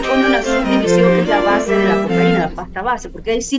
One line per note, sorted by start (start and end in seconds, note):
0.00 0.21 C4
0.00 0.43 G4
0.00 0.22 D#5
0.00 0.45 G5
0.22 0.42 A#3
0.22 0.42 D5
0.42 0.63 A3
0.42 0.83 C4
0.42 0.63 C5
0.42 0.64 F5
0.63 0.84 G3
0.63 0.82 A#4
0.63 0.85 D#5
0.82 1.24 F3
0.82 1.04 F4
0.82 1.02 A4
0.82 1.25 C5
1.04 1.26 D#4
1.04 1.25 G4
1.24 1.45 A#3
1.24 1.46 D4
1.24 1.65 F4
1.24 1.66 D5
1.46 1.66 A3
1.46 1.64 C4
1.64 2.07 G3
1.64 2.05 A#3
1.64 2.06 G4
1.64 2.08 E5
2.06 2.49 F3
2.06 2.48 C4
2.06 2.47 A4
2.06 2.49 F5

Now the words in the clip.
pone una subdivisión que es la base de la cocaína, la pasta base? Porque ahí sí